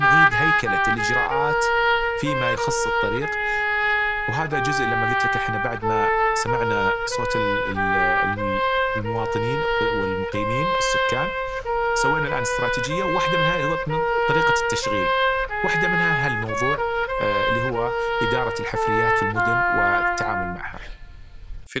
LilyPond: \new Staff \with { instrumentName = "oboe" } { \time 4/4 \tempo 4 = 93 g'8 gis'8 g'8 gis'8 ais'4. c''8 | ais'4 gis'2 g'4~ | g'4 a'4 ais'4 b'4 | g'4 c''4 ais'2 |
c''2 ais'4 b'4 | c''4. ais'4. c''4 | gis'4. cis''8 ais'8 c''4 ais'8~ | ais'4 a'4 f'2 | }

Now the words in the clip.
نعيد هيكلة الإجراءات فيما يخص الطريق. وهذا جزء لما قلت لك إحنا بعد ما سمعنا صوت ال- ال- ال- المواطنين والمقيمين السكان سوينا الآن استراتيجية. وواحده منها هو طريقة التشغيل. واحدة منها هالموضوع آه، اللي هو إدارة الحفريات في المدن والتعامل معها في